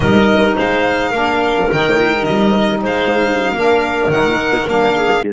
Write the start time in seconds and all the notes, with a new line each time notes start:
0.00 G3 D#4 A#4 D#5
0.56 G#3 C5 F5
1.10 A#3 D4 A#4
1.71 D#3 D#4 G5
2.24 G3 D#5
2.82 G#3 C5 F5
3.51 A#3 D4 A#4
4.08 D#3 D#4 F#5
4.66 A#3 D4 F5
4.95 G#4